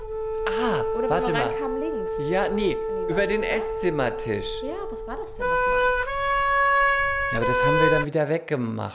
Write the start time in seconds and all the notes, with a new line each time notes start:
0.00 A4
5.39 B4
6.06 C#5
7.40 B4